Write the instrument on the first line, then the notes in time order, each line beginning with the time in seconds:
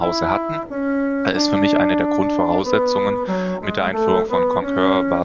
bassoon
0.00 E4
0.69 C#4
1.33 D4
2.63 B3
3.26 F#3
3.61 G#3
3.91 A3
4.28 B3
4.61 C#4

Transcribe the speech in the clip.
Hause hatten ist für mich eine der Grundvoraussetzungen. Mit der Einführung von Concur war